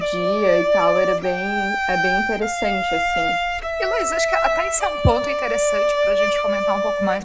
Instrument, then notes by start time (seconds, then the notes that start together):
violin
0.00 D5
1.22 G5
2.41 F5
3.62 E5
4.79 D5